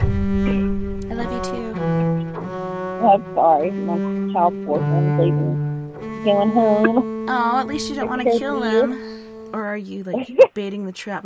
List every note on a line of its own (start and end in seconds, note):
0.00 1.20 G3
1.22 1.77 F#3
1.77 2.37 E3
2.42 3.62 F#3
3.63 4.76 G3
4.76 5.96 D3
6.01 9.60 A3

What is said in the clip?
I love you too. I'm sorry. My child boyfriend's leaving, going home. Oh, at least you don't want to kill you- him. Or are you like baiting the trap?